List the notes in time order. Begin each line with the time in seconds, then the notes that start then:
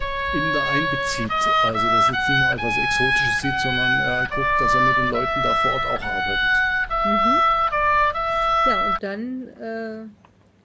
0.00 C#5
1.29 D#5
1.73 E5
2.12 F#5
2.57 G#5
3.42 F#5
4.30 D5
5.13 E5
6.01 F#5
6.89 E5
7.71 D5
8.13 E5